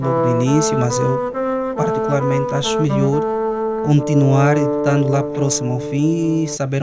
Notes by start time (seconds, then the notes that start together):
0.01 E3
0.45 A3
0.87 B3
1.33 C4
1.75 A3
2.18 B3
2.63 A3
2.88 G3
3.10 A3
3.94 D3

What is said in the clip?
logo do início, mas eu particularmente acho melhor continuar estando lá próximo ao fim e saber